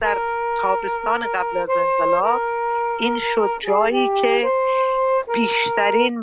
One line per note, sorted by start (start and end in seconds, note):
0.03 1.66 A#4
1.66 2.21 C5
2.21 3.60 A#4
3.62 3.88 G#4
3.88 4.41 G4
4.41 5.24 C5
5.26 6.09 A#4